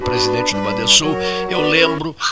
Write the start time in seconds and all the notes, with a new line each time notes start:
0.00 B3 D4 F#4 B4
0.48 G3 B4
0.99 F#3 F#4 A#4 C#5
1.50 B3 B4 D5
1.74 C#4 E4 A#4 C#5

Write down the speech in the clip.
presidente do Badesul. Eu lembro